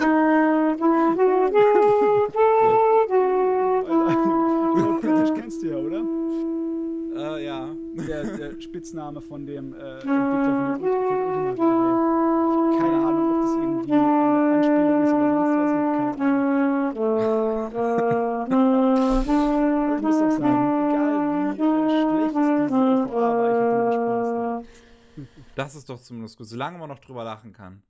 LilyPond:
\new Staff \with { instrumentName = "saxophone" } { \time 4/4 \tempo 4 = 78 dis'4 e'8 fis'8 gis'4 a'4 | fis'4 e'4. dis'8 e'4~ | e'1~ | e'4 cis'4 fis'4 e'4~ |
e'2 d'2~ | d'4 cis'4 a4 ais4 | c'4 d'4 dis'8 d'4. | dis'4 d'8 c'8 ais2 | }